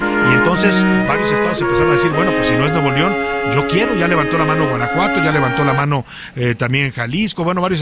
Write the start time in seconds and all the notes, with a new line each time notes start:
0.00 G#3 D4 F4 A#4
0.51 F#3 D#4 A#4 D#5
1.04 G#3 G#4 B4
1.57 A#3 F4 A#4 C#5
2.10 C4 D#4 G#4 D#5
2.63 C#4 F5
2.69 C#4
3.69 D#4 D#5
4.27 C4
4.74 C#4 F5
5.30 A#3 A#4 G5